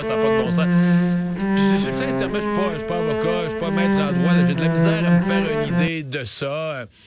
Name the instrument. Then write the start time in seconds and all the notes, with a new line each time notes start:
cello
0.01 A3
0.44 F3
1.38 G3
1.82 C3
2.29 G#3
2.71 A3
3.62 G3
4.09 F3
4.54 E3
5.00 F3
5.22 G3
5.45 A3
5.69 F3